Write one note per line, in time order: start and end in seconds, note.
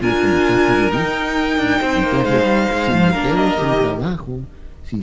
0.00 0.91 D4
0.00 0.89 F4
0.00 1.80 A#4
0.00 0.91 G#5
0.91 1.57 D#4
0.91 3.14 D#4
0.91 2.24 G5
1.57 1.80 D4
1.80 2.02 C4
1.80 3.10 C5
2.02 2.24 A#3
2.24 2.44 G#3
2.24 3.35 F5
2.44 2.67 G3
2.70 2.92 G#3
2.92 3.14 F3
3.10 3.57 A#3
3.10 3.57 D4
3.10 3.99 A#4
3.35 4.02 D#5
3.57 4.01 D#3
3.57 4.01 G4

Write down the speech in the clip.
lo que nos hace vivir. Mm. Entonces, si me quedo sin trabajo, si